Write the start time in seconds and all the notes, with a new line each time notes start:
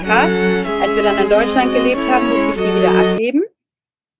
0.00 F#3 C#4 A4 F#5
0.64 G#3 G#4 E5
1.30 C4 D#5
1.61 F#4
1.92 A3 C#4 E4 C#5
2.26 G#3
2.54 F#3 F#4 A4 D#5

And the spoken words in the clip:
Card. Als wir dann in Deutschland gelebt haben, musste ich die wieder abgeben.